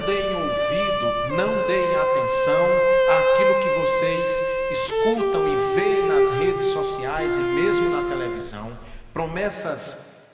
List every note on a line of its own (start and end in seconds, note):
0.00 1.30 D5
1.30 4.88 C5
4.89 5.17 A4
5.17 7.12 G4
7.18 8.48 F4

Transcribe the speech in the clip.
deem ouvido, não deem atenção àquilo que vocês escutam e veem nas redes sociais e mesmo na televisão, promessas